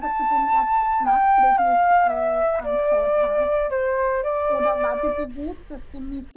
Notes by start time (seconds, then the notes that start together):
0.00 A5
1.05 G5
1.57 F5
2.08 E5
2.64 D5
3.70 C5
4.23 D5